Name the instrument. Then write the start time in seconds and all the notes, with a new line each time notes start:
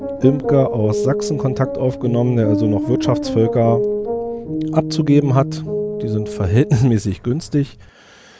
tuba
0.00 C#4
0.21 C4
0.43 A#3
0.82 G#3
1.62 C#4
2.02 C#3
2.42 D4
2.82 D#4
3.04 D4
3.23 C4
3.42 A#3
3.65 G#3
4.05 A#3
4.45 D#3
5.66 G#3